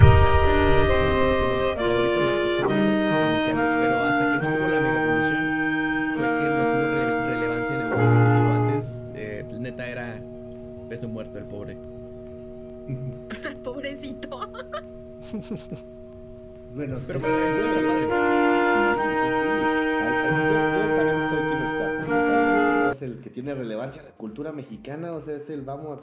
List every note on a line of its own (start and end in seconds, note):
0.00 0.43 D#4
0.00 1.76 G4
0.00 0.86 A#4
0.00 1.77 D#5
0.44 0.89 D4
0.87 1.75 C4
0.87 1.75 C5
1.75 2.19 A#3
1.75 2.66 F4
1.75 7.93 A#4
1.75 2.65 D5
2.19 2.63 G#3
2.66 3.10 G3
2.66 3.98 D#4
2.66 3.55 D#5
3.10 3.52 D#3
3.52 4.40 A#3
3.52 4.40 F5
3.98 4.40 D4
4.40 6.15 D#3
4.40 7.93 D#4
4.40 6.16 G5
6.15 7.92 A#3
6.15 8.38 F5
7.94 8.82 A#2
7.94 8.82 D4
7.94 8.82 G#4
8.38 18.08 D#5
8.82 17.20 D#3
8.82 17.20 A#3
8.82 17.20 F#4
17.20 18.07 D#4
17.20 18.09 D#4
17.20 22.50 A#4
18.07 18.96 D4
18.07 18.95 F4
18.07 18.97 F5
18.96 20.29 D#4
18.96 22.06 D#4
18.96 22.06 G5
20.29 22.06 D#3
22.06 22.93 A#3
22.06 22.93 D4
22.06 22.93 F5
22.50 22.93 G#4